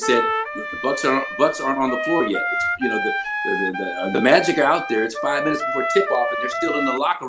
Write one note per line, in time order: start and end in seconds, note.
0.01 0.44 A4
0.44 1.84 D5
1.86 2.32 D#5
2.33 2.79 F5
2.80 3.24 G5
3.24 3.70 G#5
3.73 5.12 G5
5.14 5.59 D5
5.59 6.05 E5
6.05 6.52 D5
6.52 6.97 E5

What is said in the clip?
said, "The Bucks aren't Bucks aren't on the floor yet. It's you know the the the, the, uh, the Magic are out there. It's five minutes before tip off, and they're still in the locker